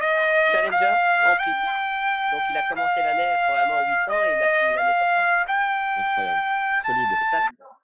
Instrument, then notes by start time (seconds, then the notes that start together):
trumpet
0.00 D#5
0.71 F5
1.38 G5
2.76 F5
4.09 D#5
4.77 F5
5.47 G5
6.83 A5